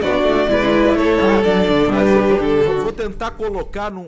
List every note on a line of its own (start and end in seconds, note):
0.00 0.23 B3
0.00 0.48 D4
0.00 0.50 F#4
0.00 0.96 D5
0.23 0.47 A3
0.48 0.94 G#3
0.48 1.43 E4
0.48 0.97 B4
0.94 1.18 A3
0.94 1.93 A4
0.94 1.43 C#5
1.20 1.44 G3
1.43 1.68 F#3
1.43 2.87 D4
1.43 1.91 D5
1.68 1.88 D3
1.88 2.36 G3
1.88 2.65 G4
1.88 2.40 B4
2.40 2.88 D3
2.40 2.89 A4
2.66 2.90 F#4